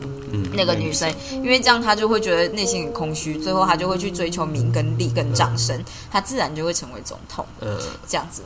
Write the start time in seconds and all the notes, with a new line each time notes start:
0.00 C#3
0.65 C#4
1.29 C4
1.62 A#3
1.94 A3
2.61 A#3
3.21 D#3
3.88 F3
4.52 A#2